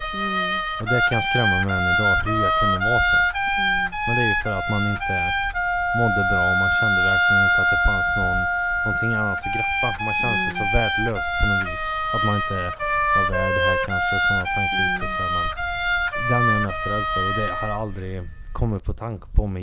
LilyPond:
\new Staff \with { instrumentName = "oboe" } { \time 4/4 \tempo 4 = 108 dis''4. f''8 g''4 f''4 | dis''4 f''4 g''4 gis''4 | f''4 g''4 f''2~ | f''1~ |
f''4 g''4 gis''4 g''4 | f''4 dis''2 d''4 | c''4 f''4 g''4 dis''4 | f''4 d''4 dis''2 | }